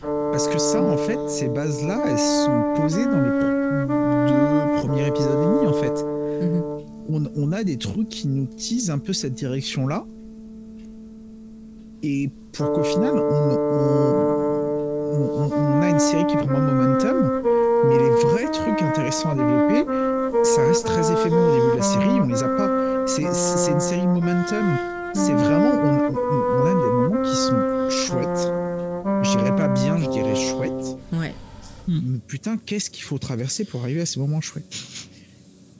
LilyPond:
\new Staff \with { instrumentName = "bassoon" } { \time 4/4 \tempo 4 = 62 d2 d'4 cis'4 | d'4 d2 a4~ | a1~ | a4 d2. |
d'4 c'4 ais4 dis'4 | d'8 c'8 ais8 a8 ais8 g8 c'4 | f4 f'4 d'4 b4 | c'4 f4 g4 c4 | }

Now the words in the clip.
Parce que ça, mm. en fait, ces bases-là, elles sont posées dans les deux premiers épisodes et demi, en fait. Mm-hmm. On, on, a des trucs qui nous teasent un peu cette direction-là. Et pour qu'au final, on, on, a une série qui prend un momentum, mais les vrais trucs intéressants à développer, ça reste très éphémère au début de la série, on les a pas. C'est une série momentum. C'est mhm. vraiment, on, on, a des moments qui sont chouettes. Je dirais pas bien, je dirais chouettes. Ouais. Mais putain, qu'est-ce qu'il faut traverser pour arriver à ces moments chouettes?